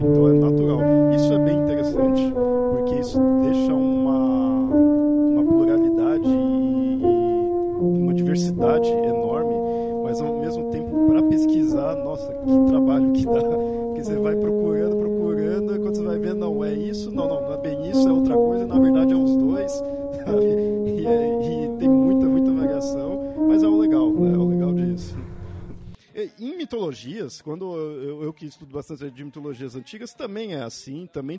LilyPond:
\new Staff \with { instrumentName = "tuba" } { \time 4/4 \tempo 4 = 77 d4 d'4. c'8 b4 | c'2 d'4 e'4 | c'4 f'4 f4 ais4~ | ais2 dis'4 cis'4 |
c'4 ais4 gis2~ | gis2 cis'4 c'8 ais8 | c'4 cis'4 gis4 ais4 | c'4 cis'4 dis'4 f4 | }